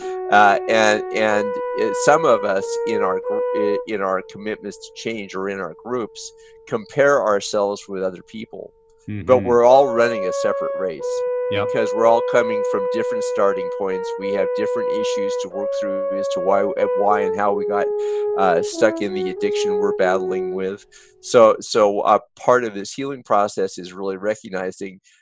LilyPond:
\new Staff \with { instrumentName = "horn" } { \time 4/4 \tempo 4 = 93 fis'2 b'2 | ais'4 b'4 a'2~ | a'1~ | a'2. cis''4~ |
cis''4 b'2.~ | b'4. ais'8 b'2 | cis''2 b'8 a'8 gis'4~ | gis'4 e'8 fis'8 gis'4 fis'4 | }